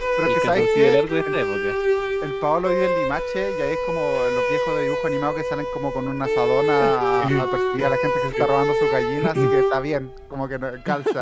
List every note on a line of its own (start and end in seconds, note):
0.00 0.52 B4
0.55 1.07 A4
1.09 2.64 G4
2.64 3.12 C5
3.12 6.22 B4
6.22 6.99 A4
6.99 7.25 G4
7.29 7.79 F#4
7.79 8.31 B4
8.32 9.33 A4
9.33 9.85 G4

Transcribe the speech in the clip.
Pero el que sabes que largo de esta el, época. el Paolo vive en Limache y ahí es como los viejos de dibujo animado que salen como con una asadona a, a perseguir a la gente que se está robando su gallina, así que está bien, como que no, calza.